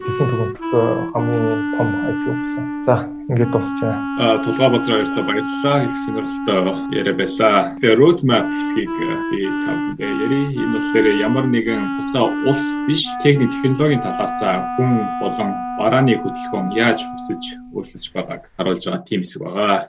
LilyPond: \new Staff \with { instrumentName = "clarinet" } { \time 4/4 \tempo 4 = 107 fis'4 e'4 d'2~ | d'2 cis'2~ | cis'1~ | cis'2~ cis'8. d'4 e'16~ |
e'8. d'4 cis'4 d'4~ d'16~ | d'8. cis'4 d'4. b8 cis'16~ | cis'8. b2.~ b16~ | b1 | }